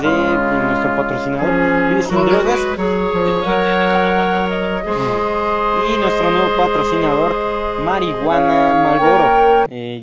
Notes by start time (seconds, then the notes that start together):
0.00 C#3 G#3 F4 C#5
1.37 F3 C#4 G#4
2.06 F#3 F#4 A#4
2.42 G#3 B4
2.77 F#3 G#4 C#5
3.12 F3
3.44 F#3 A#4 F#5
4.48 D#5
4.83 G#3 G#4 C5
8.28 C#4 C#5 F5
8.97 A#3 A#4 G5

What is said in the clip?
de nuestro patrocinador Vive sin drogas Espérate, déjala, aguanto y nuestro nuevo patrocinador Marihuana Malboro, eh,